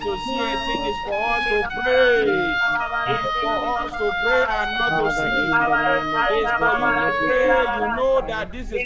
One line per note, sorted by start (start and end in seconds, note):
0.00 1.11 A#5
1.11 1.67 G#5
1.69 2.25 F#5
2.26 2.79 F5
2.79 3.91 D#5
3.92 4.48 F5
4.49 5.03 F#5
5.03 5.59 F5
5.60 6.71 D#5
6.71 7.84 C#5